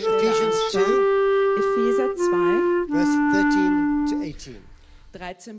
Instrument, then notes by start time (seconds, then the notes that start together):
clarinet
0.00 A4
0.72 G4
2.16 F4
2.86 D4